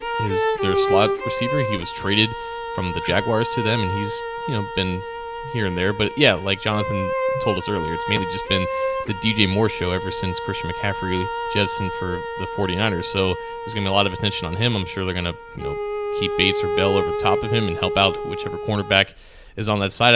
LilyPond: \new Staff \with { instrumentName = "violin" } { \time 4/4 \tempo 4 = 101 ais'8 a'8 g'4 c''4 ais'4~ | ais'1~ | ais'2.~ ais'16 c''8.~ | c''8. ais'4. c''4 ais'8.~ |
ais'1~ | ais'1~ | ais'2~ ais'16 gis'4.~ gis'16~ | gis'1 | }